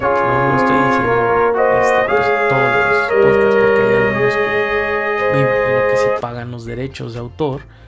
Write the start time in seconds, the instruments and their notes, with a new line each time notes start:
0.00 tuba C#4, trombone F4, horn G#4, trumpet C#5
0.51 tuba C4
1.04 tuba A#3, horn A#4
1.53 trombone F#4, horn C5, trumpet D#5
2.07 tuba G#3, trombone G#4, horn C#5, trumpet F5
3.08 tuba G3, trombone A#4, trumpet D#5
4.13 tuba G#3, trombone G#4
5.17 horn C5